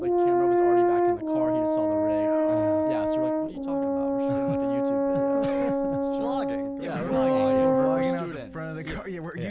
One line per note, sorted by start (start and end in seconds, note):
0.00 1.17 F4
1.17 3.52 D#4
3.53 7.04 C#4
7.04 8.22 C4